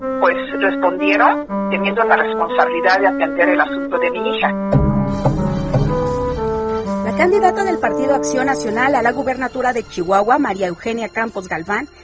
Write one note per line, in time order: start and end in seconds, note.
0.00 0.47 C4
0.47 0.96 C#4
0.96 1.45 D4
1.48 1.96 G3
1.96 2.45 A3
2.46 2.91 B3
2.91 3.40 C#4
3.40 3.64 D4
3.64 3.88 C#4
3.91 4.14 B3
4.14 4.38 A3
4.41 5.35 G3
5.35 5.84 F#3
5.86 6.35 B3
6.35 6.83 A3
6.83 7.30 G3
7.30 7.79 A3
7.82 9.28 D3